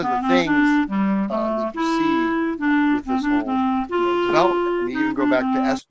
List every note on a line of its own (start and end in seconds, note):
0.02 0.21 B3
0.21 0.42 C4
0.44 0.87 D4
0.87 1.29 G3
1.29 1.72 A3
1.74 2.58 E4
2.58 3.00 D4
3.05 3.21 C4
3.21 3.42 D4
3.44 3.86 C4
3.89 4.91 F4
4.91 5.12 D#4
5.15 5.36 D4
5.36 5.79 C4